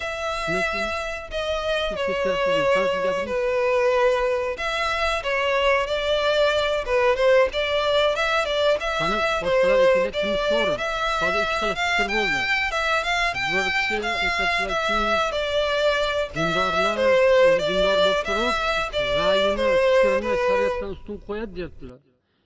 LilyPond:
\new Staff \with { instrumentName = "violin" } { \time 4/4 \tempo 4 = 92 e''2 dis''4 cis''4~ | cis''4 b'2 e''4 | cis''4 d''4. b'8 c''8 d''8~ | d''8 e''8 d''8 e''4 c''4 d''8~ |
d''8 e''4. f''8 g''4 e''8 | f''8 g''4 f''4 e''4 d''8~ | d''4 e''4 c''4 d''4 | e''4 d''4 c''4 b'4 | }